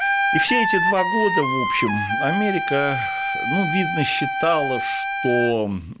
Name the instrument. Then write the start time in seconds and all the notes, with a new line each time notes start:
trumpet
0.00 G5
0.47 A5
0.96 A#5
1.42 C6
1.88 G#5
2.08 G5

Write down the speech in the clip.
И все эти два года, в общем, Америка, ну, видно, считала, что...